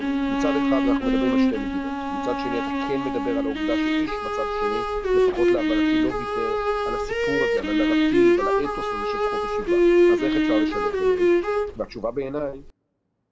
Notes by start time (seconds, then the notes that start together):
0.00 C#4
1.00 C4
1.54 C#4
3.55 D#4
4.06 G#4
5.04 F#4
5.36 F4
5.57 D#4
6.09 G#4
7.09 A#4
7.63 D#4
8.13 F4
8.38 G4
8.64 G#4
9.67 F4
10.18 D#4
10.70 G#4
10.93 F#4
11.17 F4
11.42 G#4